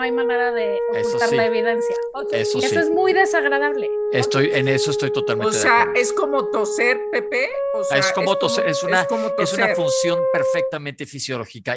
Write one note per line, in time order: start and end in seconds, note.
0.00 2.14 A#4
2.16 7.49 G#4
7.49 9.63 C#5
9.66 10.73 C5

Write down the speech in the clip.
hay manera de ocultar la evidencia. Eso, y eso es muy desagradable. Estoy, en eso estoy totalmente O sea, es como toser, Pepe. O es como toser, es una, es, una función perfectamente fisiológica.